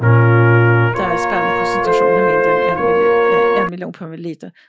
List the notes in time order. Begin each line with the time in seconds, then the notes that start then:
0.00 A#2 C#4 F4 A#4
0.92 A#3 F4 A#4 C#5
1.82 A3 C5
2.76 A#3 A#4 C#5